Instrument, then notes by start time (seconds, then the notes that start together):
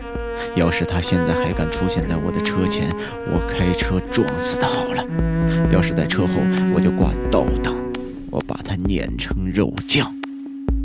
cello
0.00 A#3
1.03 B3
1.50 A#3
2.05 G#3
3.07 A#3
4.07 B3
5.08 E3
6.10 F#3
7.10 B2